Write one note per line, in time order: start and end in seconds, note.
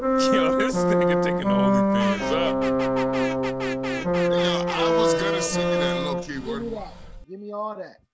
0.00 0.72 C4
0.72 1.42 F3
1.42 2.16 G3
2.18 4.01 C3
4.03 4.74 F3
4.74 5.47 E3
5.51 6.24 F3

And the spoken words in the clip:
Yo, this nigga taking the OnlyFans up. yo, I was gonna say that low key Give word. me that. Give me all that.